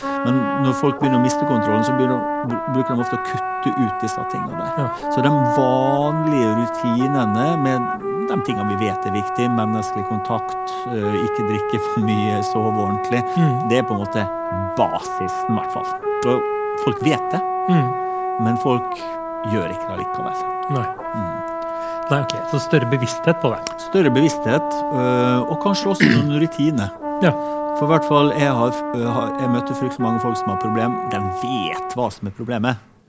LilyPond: \new Staff \with { instrumentName = "trombone" } { \time 4/4 \tempo 4 = 60 cis'4 d'4. e'8 fis'4~ | fis'8 e'8 d'4 e'4 fis'4 | g'8 fis'2~ fis'8 gis'4 | fis'2 e'4 fis'4 |
gis'4 fis'2 e'4 | fis'4 e'2. | d'2 e'4 d'4~ | d'4 cis'4 fis'2 | }